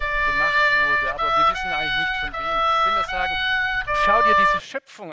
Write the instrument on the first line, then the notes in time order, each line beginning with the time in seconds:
oboe
0.00 D5
1.17 E5
1.53 F#5
2.32 E5
3.07 F#5
3.87 D5